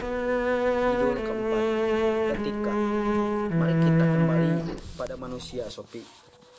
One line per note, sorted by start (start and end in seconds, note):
0.00 1.17 B3
1.17 2.34 A3
2.36 3.49 G#3
3.49 4.67 E3